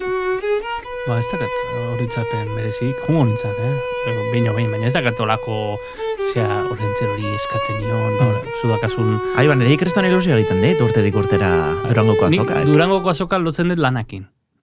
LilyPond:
\new Staff \with { instrumentName = "violin" } { \time 4/4 \tempo 4 = 146 fis'4 gis'8 ais'8 b'2~ | b'4 ais'4 b'2~ | b'1~ | b'2~ b'8 a'8 g'8 fis'8~ |
fis'8 b'4 cis''4. b'4~ | b'8 ais'4 fis'2~ fis'8 | b'4 a'2 g'4~ | g'4 a'4 g'2 | }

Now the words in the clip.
Ba, ez dakat horitzapen merezik, jungo nintzen, eh? Eh, Behin behin, baina ez dakat olako, zea, olentzer hori eskatzen nion, ba, Mm. hola, zudakasun... Ai, ba, nire ikreston ilusio egiten dit, urtetik urtera durangoko Nik azokak. Durangoko azoka lotzen dut lanakin.